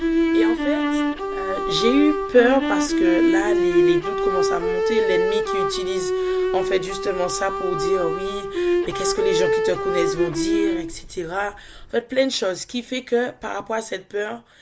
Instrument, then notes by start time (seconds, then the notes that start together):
viola
0.00 E4
0.57 D4
1.18 G4
2.34 C4
2.59 D4
2.89 E4
3.43 F4
4.02 G4
4.60 A4
5.45 G4
5.71 F#4
6.88 G4
8.55 F4
8.91 G4
9.16 A4
9.74 G4
10.16 F4
10.34 E4